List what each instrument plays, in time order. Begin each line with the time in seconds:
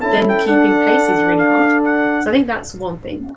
0.00 tuba C#4, trombone E4, horn A4, trumpet A5
0.28 trumpet G5
0.46 tuba D4, trombone D4, trumpet F#5
1.38 trumpet F5
1.84 trumpet F#5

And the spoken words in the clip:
then keeping pace is really hard. So I think that's one thing.